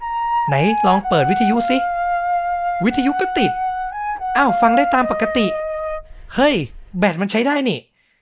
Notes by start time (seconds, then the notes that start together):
0.00 A#5
0.48 G#5
1.02 F#5
1.54 F5
2.87 F#5
3.91 G#5
4.18 F#5
4.46 F5
4.99 D#5